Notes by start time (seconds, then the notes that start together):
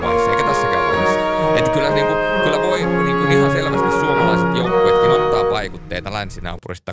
0.00 A#3 F4 A#4 C#5
0.44 G#3
0.95 F#3 D#4
1.41 D#3
1.88 G#3 G#4 C5
2.33 F#3
2.78 F3 C#4 C#5
3.24 C#3
3.71 F#3 A#4
4.20 F3
4.64 F#3 A#3 F#4 D#5
5.07 D#3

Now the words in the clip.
vaiheessa, eikä tässäkään vaiheessa. Mm. Että kyllä, niin kuin, kyllä voi niin kuin ihan selvästi suomalaiset joukkueetkin ottaa vaikutteita länsinaapurista,